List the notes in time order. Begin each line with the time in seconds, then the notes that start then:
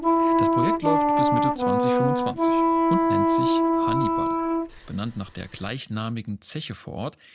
0.00 E4
0.80 D4
1.55 B3
2.34 E4